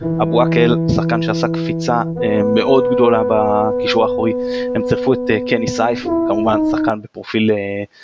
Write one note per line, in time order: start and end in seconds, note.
0.00 2.15 E3
2.15 6.04 B3
6.05 6.48 E4
6.49 6.90 D#4